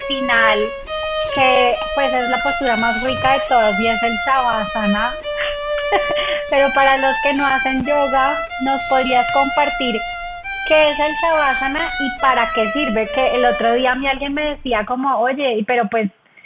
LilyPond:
\new Staff \with { instrumentName = "violin" } { \time 4/4 \tempo 4 = 138 cis''2 dis''4 cis''4 | dis''4 f''4 fis''4 dis''4 | f''2 dis''2 | d''2. g''4 |
a''4 g''4 e''4. f''8~ | f''1 | g''4 a''4 g''4 fis''4 | e''2 d''2 | }